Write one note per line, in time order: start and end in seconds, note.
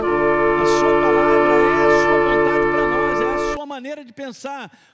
0.00 3.57 D3
0.00 3.56 F4
0.00 3.57 A4
0.00 3.57 D5